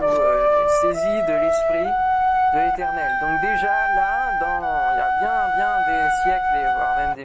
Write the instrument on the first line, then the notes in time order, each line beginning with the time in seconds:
flute
0.00 D5
0.93 E5
1.84 F#5
2.79 G5
4.60 F#5